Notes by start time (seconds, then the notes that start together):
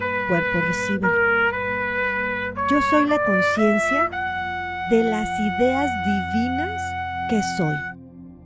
0.00 B4
1.02 A#4
1.52 B4
2.55 C#5
3.08 D5
3.57 E5
4.11 F#5